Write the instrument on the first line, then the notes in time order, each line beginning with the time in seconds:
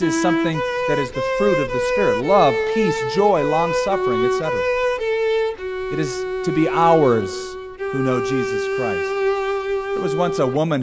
violin
0.00 E4
0.53 B4
1.13 C5
1.67 B4
2.22 A4
3.34 B4
3.89 F#4
4.43 B4
4.98 A4
5.58 F#4
7.77 G4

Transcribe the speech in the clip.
is something that is the fruit of the Spirit love, peace, joy, long suffering, etc. It is to be ours who know Jesus Christ. There was once a woman